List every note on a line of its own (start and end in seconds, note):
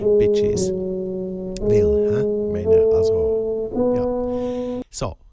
0.00 0.54 G#3
0.54 1.60 F#3
1.60 2.63 G#3
2.63 3.71 A3
3.75 4.82 B3